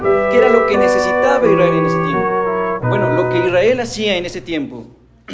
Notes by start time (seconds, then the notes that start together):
0.00 G3 G4 B4 E5
0.35 A3
0.71 B3 F#4 D5
1.41 E3 G4 C#5
2.12 F#3 F#4 A#4
2.45 E4
2.81 B2 D#4 F#4 B4